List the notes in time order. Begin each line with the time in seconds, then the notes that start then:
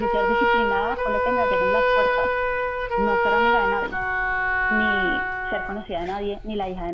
0.00 A#4
0.96 B4
2.89 A#4
3.91 F#4